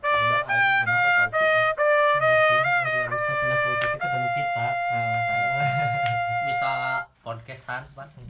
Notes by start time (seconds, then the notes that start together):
0.03 D5
0.47 G5
0.86 F5
1.32 D#5
1.77 D5
2.20 D#5
2.64 F5
2.85 D#5
3.10 D5
4.00 F5